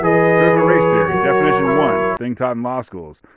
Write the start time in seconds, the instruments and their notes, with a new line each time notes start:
0.00 tuba E3, trombone G#4, horn B4, trumpet D#5
0.56 trumpet C#5
1.07 tuba F#3, trombone F#4, horn A#4
1.66 trombone E4